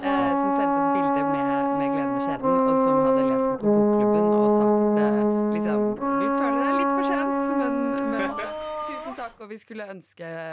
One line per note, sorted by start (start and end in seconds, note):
0.00 2.39 C#4
2.39 3.59 C4
3.59 5.97 G#3
5.97 8.37 C#4